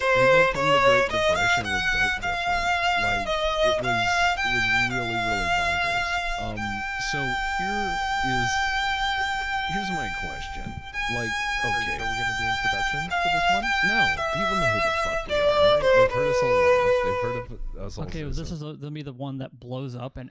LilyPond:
\new Staff \with { instrumentName = "violin" } { \time 4/4 \tempo 4 = 110 c''4 cis''4 dis''8 f''8 fis''4 | f''2 dis''4 f''4 | g''4 f''2. | g''1~ |
g''1 | gis''2 g''2 | f''4 g''4 e''2 | d''4 c''8 b'2~ b'8 | }